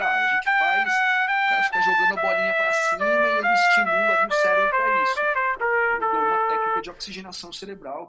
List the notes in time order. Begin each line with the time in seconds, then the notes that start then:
0.00 F#5
0.45 G5
0.85 F#5
1.27 G5
1.72 A5
2.15 E5
2.99 D5
3.42 F5
3.85 E5
4.30 D5
4.72 C5
5.15 D5
5.35 C5
5.60 A#4
6.00 A4